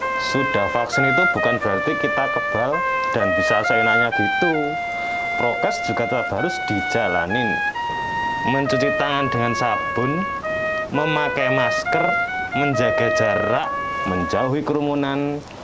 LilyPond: \new Staff \with { instrumentName = "trumpet" } { \time 4/4 \tempo 4 = 132 c''2 f''4 dis''8 d''8~ | d''2 c''4 dis''4 | f''4 g''4 f''2~ | f''2 fis''2 |
gis''4 ais''2 dis''4 | cis''2. dis''4 | b'4 dis''4 f''4 fis''8 f''8 | dis''2 cis''2 | }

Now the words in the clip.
sudah vaksin itu bukan berarti kita kebal dan bisa seenaknya gitu. Prokes juga tetap harus dijalanin. Mencuci tangan dengan sabun, memakai masker, menjaga jarak, menjauhi kerumunan,